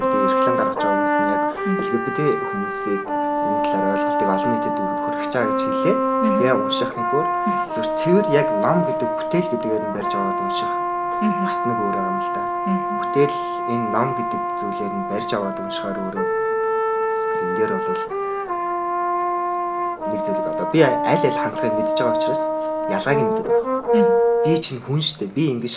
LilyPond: \new Staff \with { instrumentName = "trombone" } { \time 4/4 \tempo 4 = 78 c'4 d'4 g'2 | d'2. c'4~ | c'4 f'4 dis'2~ | dis'4 f'2.~ |
f'1 | e'4 a'2~ a'8 g'8 | f'2 dis'4 d'4 | dis'2 a8 ais16 c'16 ais4 | }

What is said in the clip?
юу гэдэг эрхлэн гаргаж байгаа хүмүүс нь яг LGBT хүмүүсийг энэ талаар ойлголтыг олон нийтэд хүргэж байгаа гэж хэллээ. Тэгээ унших нэг өөр. Зөв цэвэр яг ном гэдэг бүтээл гэдгээр нь барьж аваад унших. Бас нэг өөр юм л да. Бүтээл энэ ном гэдэг зүйлээр нь барьж аваад уншихаар өөрөө энэ дээр бол нэг зүйлийг одоо би аль аль хандлагыг мэдж байгаа учраас ялгааг нь мэддэг байгаа. Би чинь хүн штэ би ингэж